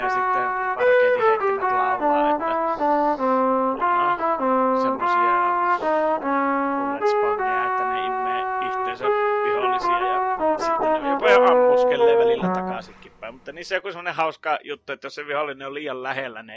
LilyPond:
\new Staff \with { instrumentName = "trombone" } { \time 4/4 \tempo 4 = 150 fis'2 b'4 a'8 g'8 | fis'4 d'4 e'4 d'4 | c'4. f'4 e'8 c'4~ | c'8 f'2 dis'4 cis'8~ |
cis'4. gis'4 fis'4.~ | fis'2~ fis'8 gis'4. | fis'8 f'8 fis'4 dis'8 e'8 dis'8 cis'8 | b2 ais4 fis4 | }